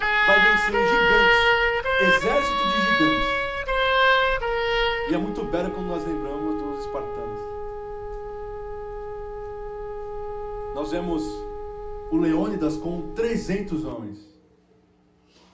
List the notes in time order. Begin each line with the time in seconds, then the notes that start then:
0.00 G#4
0.73 A#4
1.84 C5
2.20 C#5
3.67 C5
4.41 A#4
5.13 G#4